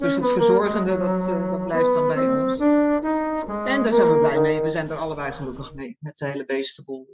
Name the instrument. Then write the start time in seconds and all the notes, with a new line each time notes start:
bassoon
0.00 C#4
0.20 B3
0.38 A#3
0.63 G#3
0.86 F#3
1.71 B3
2.14 C4
2.58 D4
3.02 D#4
3.47 G#3
3.89 A#3
4.32 D#3